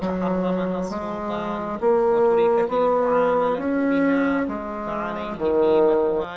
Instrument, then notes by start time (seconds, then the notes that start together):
bassoon
0.00 F#3
0.89 G#3
1.80 A#3
2.68 B3
3.57 C#4
4.47 G#3
5.37 D#3